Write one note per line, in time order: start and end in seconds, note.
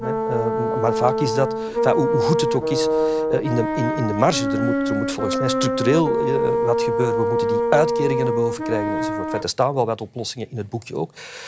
0.00 1.71 A3
1.73 2.59 A#3
2.59 3.42 D#3
3.42 4.28 D#4
4.29 5.14 C#4
5.17 6.03 C4
6.04 8.58 A#3
8.58 9.43 D#4